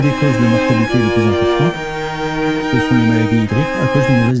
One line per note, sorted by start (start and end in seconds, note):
0.00 0.86 C4
0.00 0.87 D#4
0.00 0.88 C5
0.00 1.30 G#5
0.87 1.74 A#3
0.87 1.73 F4
0.87 1.73 D5
1.32 3.46 G5
1.73 2.61 D#3
1.73 4.30 D#4
1.73 3.45 A#4
2.62 3.47 D#4
3.47 4.31 C4
3.47 4.31 C5
3.47 4.31 G#5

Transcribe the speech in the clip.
des causes de mortalité les plus importantes, ce sont les maladies hydriques à cause d'une mauvaise